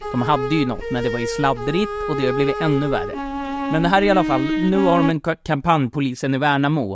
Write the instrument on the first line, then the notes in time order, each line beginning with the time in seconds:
viola
0.01 G#4
0.81 A#4
1.56 G#4
3.13 C#4
3.95 D#4
4.72 C#4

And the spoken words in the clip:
De hade ju något, men det var ju sladdrigt och det har blivit ännu värre. Men det här i alla fall, nu har de en ka- kampanj, polisen i Värnamo